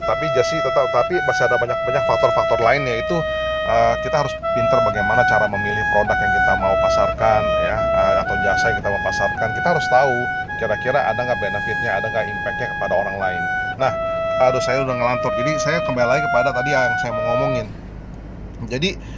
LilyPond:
\new Staff \with { instrumentName = "clarinet" } { \time 4/4 \tempo 4 = 109 e''2 fis''4 e''4~ | e''4 dis''2. | e''4 fis''4 gis''4 fis''4 | e''4 dis''4 e''4 fis''4 |
gis''4 fis''2 gis''4~ | gis''1 | fis''4 e''2 dis''4~ | dis''4 f''4 fis''4 dis''4 | }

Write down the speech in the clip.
tapi Jesse tetap tapi masih ada banyak banyak faktor-faktor lainnya itu uh, kita harus pinter bagaimana cara memilih produk yang kita mau pasarkan ya uh, atau jasa yang kita mau pasarkan. Kita harus tahu kira-kira ada nggak benefitnya, ada nggak impactnya kepada orang lain. Nah, aduh saya udah ngelantur. Jadi saya kembali lagi kepada tadi yang saya mau ngomongin. Jadi